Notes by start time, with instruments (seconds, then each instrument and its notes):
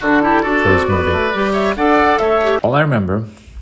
0.00 bassoon D3, clarinet D4, oboe F#4, flute A4
0.22 clarinet E4, oboe G4
0.42 bassoon D4, clarinet F#4, oboe A4, flute D5
0.66 bassoon C4
0.88 bassoon B3, oboe B4
1.11 bassoon A3
1.33 bassoon G3, clarinet G4
1.52 oboe C#5, flute E5
1.75 bassoon D4, clarinet A4, oboe D5, flute F#5
2.18 bassoon A3, oboe C#5, flute E5
2.43 clarinet G4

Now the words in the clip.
for this movie. All I remember